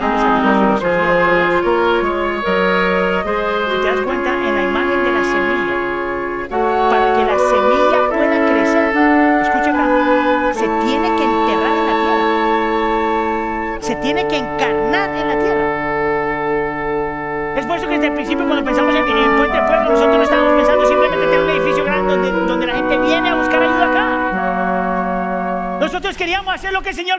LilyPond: <<
  \new Staff \with { instrumentName = "flute" } { \time 4/4 \tempo 4 = 74 gis'8 ais'8 c''4 cis''4 dis''4~ | dis''4 cis''2. | fis''4 d''4 e''4 fis''4 | gis''4 a''2.~ |
a''4 fis''2.~ | fis''1 | e''4 d''4 cis''4. b'8~ | b'2 cis''2 | }
  \new Staff \with { instrumentName = "oboe" } { \time 4/4 dis'4 gis'4 ais'8 cis''4. | c''4 gis'2. | cis''4 b'4 a'2 | b'4 cis''2.~ |
cis''4 a'2.~ | a'2. d''4~ | d''8 cis''4 b'4. ais'4 | fis'1 | }
  \new Staff \with { instrumentName = "clarinet" } { \time 4/4 c'4 f'2 ais'4 | gis'8 fis'8 f'2. | fis'2 e'4 d'4~ | d'4 e'2.~ |
e'4 d'2.~ | d'2~ d'8 e'8 d'8 cis'8 | b8 cis'8 d'8 fis'8 g'4 fis'8 e'8 | dis'2 ais2 | }
  \new Staff \with { instrumentName = "bassoon" } { \time 4/4 gis8 g8 f4 ais8 gis8 fis4 | gis4 cis2. | a4 b4 cis'4 d'4 | b4 a2.~ |
a4 d2.~ | d2 d'8 cis'8 b8 a8 | gis8 ais8 b4 e4 fis4 | b,4 b4 fis2 | }
>>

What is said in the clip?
dónde salió la filosofía de todo eso. si te das cuenta, en la imagen de la semilla, para que la semilla pueda crecer, escucha acá, se tiene que enterrar en la tierra, se tiene que encarnar en la tierra. Es por eso que desde el principio cuando pensamos en, Puente del Pueblo, nosotros no estábamos pensando simplemente tener un edificio grande donde, donde la gente viene a buscar ayuda acá. Nosotros queríamos hacer lo que el Señor